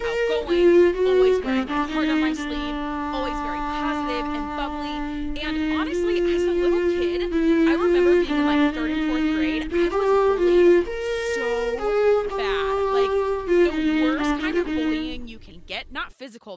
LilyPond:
\new Staff \with { instrumentName = "viola" } { \time 4/4 \tempo 4 = 127 ais'4 f'4 fis'4 c'8 d'8 | dis'4 d'2.~ | d'2.~ d'8 dis'8~ | dis'8 f'2. e'8~ |
e'8 f'4 d'4 dis'4.~ | dis'8 f'8 g'4 f'4 ais'4~ | ais'4 gis'4 g'2~ | g'8 f'8 dis'4 d'8 dis'16 f'16 dis'4 | }